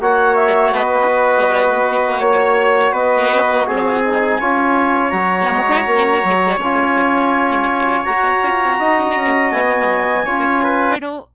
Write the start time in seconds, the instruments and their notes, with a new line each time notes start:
0.00 bassoon A#3, trombone F#4, trumpet C#5, clarinet F#5
0.35 clarinet E5
0.71 bassoon B3, trumpet B4, clarinet D#5
2.19 bassoon A#3, trumpet C#5, clarinet C#5
2.91 bassoon B3, trumpet B4, clarinet D#5
3.66 bassoon C4, trumpet G#4, clarinet G#5
4.04 trombone D#4
4.39 bassoon C#4, trombone F4, trumpet C#5
5.09 bassoon F#3, trombone F#4, clarinet A#5
5.51 bassoon G#3
5.86 bassoon A#3
6.23 bassoon F#3
6.57 bassoon C#4, trombone F4, clarinet G#5
8.04 trombone F#4, bassoon F#4, clarinet A#5
8.41 bassoon F4
8.79 bassoon D#4, trumpet D#5
9.15 bassoon C#4
9.50 bassoon B3, clarinet G#5
10.25 bassoon C#4, trombone F4, trumpet C#5
10.63 trumpet B4